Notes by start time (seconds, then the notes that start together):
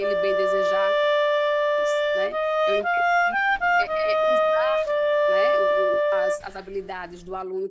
0.00 D5
2.31 D#5
2.83 F5
3.31 G5
3.60 F5
3.86 D#5
4.86 D5